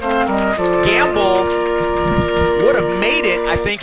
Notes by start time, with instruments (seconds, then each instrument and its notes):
0.00 bassoon A3, clarinet C4, oboe C5, flute F5
0.26 bassoon G3, oboe A#4, flute D#5
0.56 bassoon F3, clarinet F4, oboe A4, flute D5
0.84 flute D#5
1.12 bassoon A#3, oboe A#4, flute D5